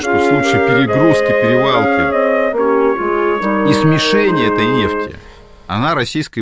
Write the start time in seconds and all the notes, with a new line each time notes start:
0.00 C#4 F4 G#4 F5
0.41 G4 A#4
0.83 G#3 G#4 C5 D#5
1.69 C#4 C#5 F5
2.12 C4 D#5
2.52 A#3 C#4 G4
2.58 C#5
2.95 G#3 F4 G#4
3.39 G3 D#4 A#4
3.83 D#3
4.25 G#3 G#4 C5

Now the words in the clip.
что в случае перегрузки, перевалки и смешения этой нефти, она российской